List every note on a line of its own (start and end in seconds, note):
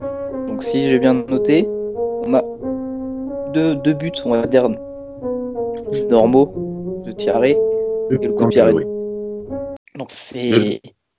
0.00 0.31 C#4
0.31 0.63 C4
0.63 1.29 A#3
1.30 1.94 G#3
1.94 2.60 A#3
2.62 3.26 C4
3.26 5.21 C#4
5.22 5.54 B3
5.54 5.84 A#3
5.84 6.17 G#3
6.20 6.53 F#3
6.55 6.84 F3
6.84 7.16 F#3
7.16 7.49 G#3
7.49 8.14 A3
8.14 9.45 G#3
9.49 9.76 C#4